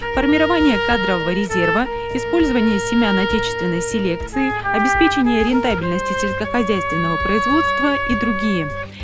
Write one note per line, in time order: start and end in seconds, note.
0.01 1.49 A#4
1.49 1.79 A4
1.84 4.29 A#4
4.32 4.63 G#4
4.63 5.24 G4
5.24 5.51 G#4
5.51 5.81 A#4
5.81 6.43 C5
6.43 8.86 C#5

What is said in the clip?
формирование кадрового резерва, использование семян отечественной селекции, обеспечение рентабельности сельскохозяйственного производства и другие.